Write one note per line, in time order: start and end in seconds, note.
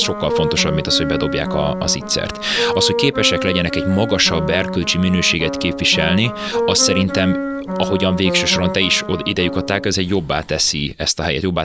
0.00 0.27 G#3
0.27 0.55 A#3
0.55 0.84 F#3
0.85 1.41 C#4
1.43 1.99 F#3
1.99 2.55 G#3
2.55 3.12 A#3
3.12 3.66 C4
3.66 4.22 C#4
4.24 4.79 F#3
4.79 5.36 G#3
5.38 5.91 C#3
5.91 6.20 F#3
6.22 6.51 G#3
6.51 6.76 A#3
6.76 7.05 C4
7.07 7.63 C#4
7.67 8.23 F#3
8.23 8.49 F3
8.49 8.77 F#3
8.78 9.34 G#3
9.34 9.91 C#3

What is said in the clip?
sokkal fontosabb, mint az, hogy bedobják a, az ittszert. Az, hogy képesek legyenek egy magasabb erkölcsi minőséget képviselni, az szerintem ahogyan végső soron te is ide jutották, ez egy jobbá teszi ezt a helyet, jobbá